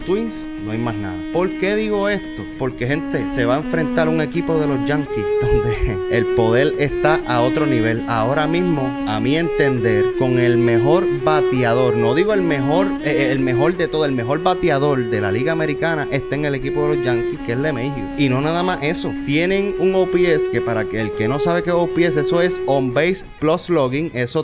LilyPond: \new Staff \with { instrumentName = "viola" } { \time 4/4 \tempo 4 = 83 dis'1 | cis'4 b4 cis'4 gis'4 | fis'4. f'8 dis'4 cis'4~ | cis'4 gis'8 fis'8 f'4. fis'8 |
gis'4 cis'4 dis'8 f'8 fis'4~ | fis'2. f'4 | cis'2. fis'4~ | fis'4 gis'4 fis'2 | }